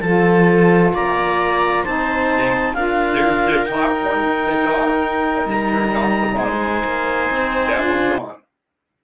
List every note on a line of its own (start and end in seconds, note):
0.00 0.92 F3
0.00 1.85 F4
0.00 0.94 A4
0.00 0.91 A5
0.93 1.84 A#3
0.93 1.82 D5
0.93 1.85 A#5
1.82 2.75 C4
1.82 2.75 D#4
1.82 2.73 C5
1.82 2.74 A5
2.74 3.65 D4
2.74 3.66 F4
2.74 6.38 A#4
2.74 3.65 F5
3.65 5.45 D#4
3.65 7.75 D#4
3.65 5.47 G5
5.45 6.36 G3
5.45 6.37 A#5
6.37 6.83 G#3
6.37 8.18 C5
6.37 8.18 G#5
6.84 7.29 A#3
7.30 7.75 C4
7.76 8.18 D4
7.76 8.18 F4